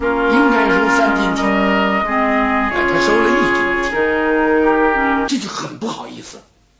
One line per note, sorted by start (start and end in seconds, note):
0.00 1.02 A#3
0.00 2.03 C#4
0.00 1.35 F4
0.00 1.36 A#4
1.05 1.39 G#3
1.35 2.02 G3
1.35 2.04 A#4
1.35 2.70 D#5
2.02 2.71 G#3
2.02 2.71 C4
2.02 4.61 G#4
2.70 3.93 C#3
2.70 3.90 F4
2.70 3.89 C#5
3.91 5.28 D#3
3.91 4.93 D#4
3.91 5.27 A#4
4.62 5.28 G4
4.93 5.27 C#4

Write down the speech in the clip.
应该收三斤钱，哎，他收了一斤的钱，这就很不好意思。